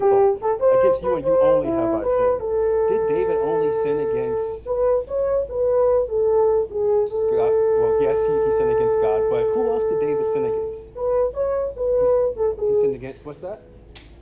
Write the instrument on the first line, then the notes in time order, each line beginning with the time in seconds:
horn
0.00 G4
0.41 A4
0.60 C5
1.02 B4
1.23 C5
1.63 E4
2.02 B4
2.40 A4
4.65 B4
5.07 C#5
5.49 B4
6.08 A4
6.70 G#4
7.09 A4
10.95 B4
11.33 C#5
11.76 B4
12.36 A4
12.57 G#4